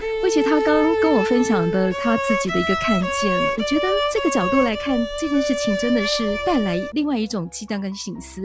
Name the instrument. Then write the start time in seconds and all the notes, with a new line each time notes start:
violin
0.00 A4
1.91 C#5
2.48 E5
3.02 C#5
3.59 D5
4.15 C#5
4.73 D5